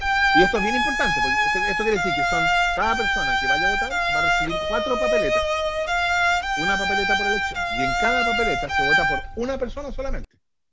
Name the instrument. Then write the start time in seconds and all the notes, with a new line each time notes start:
violin
0.00 G5
0.55 G#5
1.95 F5
2.81 G5
3.90 F5
4.49 D#5
5.86 F5
6.42 G5
7.54 F5
8.68 G5